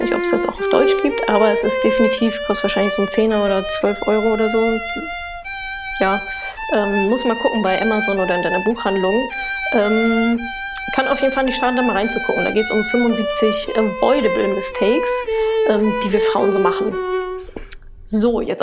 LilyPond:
\new Staff \with { instrumentName = "violin" } { \time 4/4 \tempo 4 = 110 f'4 g'4 ais'4 c''4 | d''2 dis''4 f''4~ | f''2 g''2 | a''4 ais''4 g''4 a''4 |
ais''4 g''4 f''4 g''4~ | g''4 a''4 g''4 fis''4 | d''4 c''2 b'4 | a'4 b'8 a'8 g'4 fis'4 | }